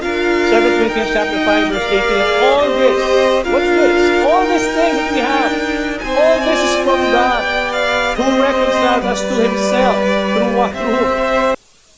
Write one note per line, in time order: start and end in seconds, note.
0.00 0.89 D4
0.00 0.86 F4
0.00 1.32 A#4
0.00 0.87 F5
0.88 1.73 D#4
0.88 1.75 D#4
0.88 1.72 G5
1.33 1.70 D#5
1.70 2.58 A#3
1.70 2.16 A#4
1.70 2.55 D5
1.70 2.57 F5
2.16 2.59 G#4
2.57 3.45 C4
2.57 3.44 G4
2.57 3.43 C5
2.57 3.43 D#5
3.43 4.29 D4
3.43 4.28 F4
3.43 6.01 A#4
3.43 4.27 F5
4.27 6.42 D#4
4.27 5.14 D#4
4.27 5.98 G5
5.14 6.00 D4
5.99 7.30 C4
5.99 6.41 C5
5.99 6.84 G#5
6.41 7.28 F4
6.41 6.84 D5
6.86 7.29 D#5
6.86 7.72 G5
7.28 8.15 B3
7.28 11.55 G4
7.28 8.17 D5
7.72 8.15 F5
8.15 9.01 C4
8.15 9.01 C5
8.15 9.00 D#5
9.01 10.72 G3
9.01 10.72 B4
9.01 10.73 D5
10.73 11.55 C4
10.73 11.55 C5
10.73 11.55 E5